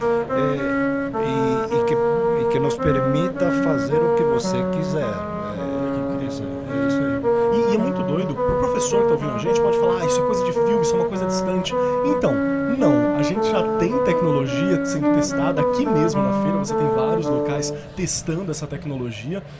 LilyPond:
\new Staff \with { instrumentName = "bassoon" } { \time 4/4 \tempo 4 = 108 ais8 c'8 cis'4 a4 ais4~ | ais4 c'4 cis'4 ais4 | fis4 gis4 cis2 | cis'4 ais4 fis4 b4 |
ais8 gis8 ais4 b4 ais4 | fis4 b4 cis'4 d'4 | a4 b4 cis'4 d'8 cis'8 | b8 a8 g4 a4 d4 | }